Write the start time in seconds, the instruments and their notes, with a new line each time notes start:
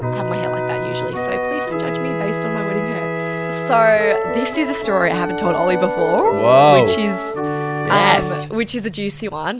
0.00 tuba B2, trombone D#4, horn F#4, trumpet B4
1.12 tuba B3, trombone F#4, horn B4, trumpet D#5
1.67 tuba E3, trombone G#4, trumpet E5
3.96 tuba A3, trombone A4, horn C#5
4.23 tuba B3, horn D5
4.52 tuba C#4, trombone E4, horn A4
4.82 tuba A3, trombone C#4
5.08 tuba D4, trombone D4, trumpet F#5
5.41 tuba C#4
5.64 tuba B3, horn B4
5.96 tuba A3
6.24 tuba G3, trumpet E5
6.78 tuba A3, trombone C#4, horn A4
7.34 tuba D3, trombone F#4, trumpet D5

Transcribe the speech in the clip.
have my hair like that usually. So please don't judge me based on my wedding hair. So this is a story I haven't told Ollie before. Whoa. Which is Yes. um, which is a juicy one.